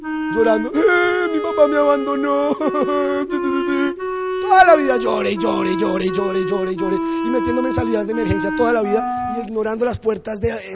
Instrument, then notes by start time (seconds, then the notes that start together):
clarinet
0.00 D#4
0.70 G#4
2.58 F#4
3.26 F4
3.96 F#4
5.33 E4
6.04 F#4
6.74 E4
8.08 D#4
8.78 B3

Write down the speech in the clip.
llorando, ¡Eh, mi papá me abandonó. Toda la vida llore, llore, llore, llore, llore, llore. Y metiéndome en salidas de emergencia toda la vida y ignorando las puertas de eh,